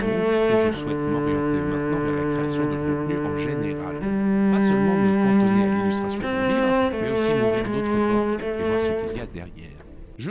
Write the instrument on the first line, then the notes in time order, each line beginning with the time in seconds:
cello
0.00 A3
0.74 D3
4.01 G3
6.22 C4
6.91 A3
7.66 G#3
8.41 A3